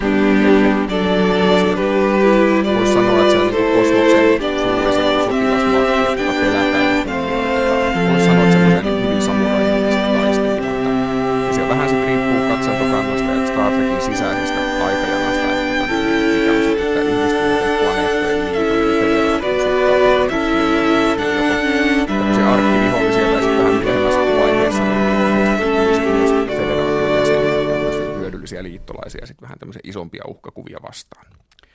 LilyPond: <<
  \new Staff \with { instrumentName = "violin" } { \time 4/4 \tempo 4 = 68 g'4 d''4 b'4 d''4 | c''4 d''4 e''4 g''4 | f''2 d''2 | e''1 |
g''2. fis''4~ | fis''4 e''4 d''4 e''4 | fis''4 e''2 d''4 | e''2 d''2 | }
  \new Staff \with { instrumentName = "violin" } { \time 4/4 d'4 a'4 g'4 b'4 | a'4 g'2. | c''4 a'4 g'2~ | g'1~ |
g'2 a'2~ | a'2 b'4 a'4~ | a'4 b'4 a'8 g'8 fis'4 | b'4 a'8 g'8 fis'2 | }
  \new Staff \with { instrumentName = "viola" } { \time 4/4 b4 d'4. e'8 f'4 | e'4 d'4 c'4 d'4 | c'2 b2 | c'1 |
d'2 e'4 d'4~ | d'4 e'4 fis'4 e'4 | d'8 cis'8 d'4 cis'4 d'4~ | d'4 cis'4 a2 | }
  \new Staff \with { instrumentName = "cello" } { \time 4/4 g4 fis4 g2 | a4 b4 c'4 b4 | a4 f4 g2 | c2. c'4 |
b2 cis'4 d'4~ | d'4 cis'4 b4 cis'4 | d'4 g4 a4 b8 a8 | g4 a4 d2 | }
>>